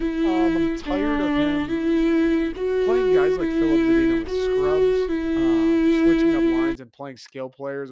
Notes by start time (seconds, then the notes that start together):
0.00 E4
0.85 D4
1.68 E4
2.55 F#4
3.39 E4
4.26 F#4
5.08 E4